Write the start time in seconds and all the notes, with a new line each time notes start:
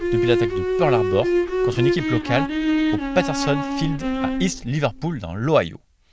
0.00 F4
0.49 F#4
1.22 F4
1.48 F#4
1.76 F4
1.98 D#4
2.25 C#4
2.49 D#4
2.98 C#4
3.99 C4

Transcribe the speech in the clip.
depuis l'attaque de Pearl Harbor contre une équipe locale au Patterson Field à East Liverpool dans l'Ohio.